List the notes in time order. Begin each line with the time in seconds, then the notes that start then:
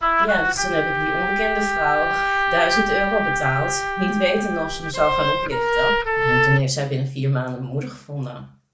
0.01 E4
0.27 F#4
0.56 G4
4.93 C5
5.50 A#4
6.05 A4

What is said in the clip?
Ja, dus toen heb ik die onbekende vrouw 1000 euro betaald. Niet wetende of ze me zou gaan oplichten. En toen heeft zij binnen vier maanden mijn moeder gevonden.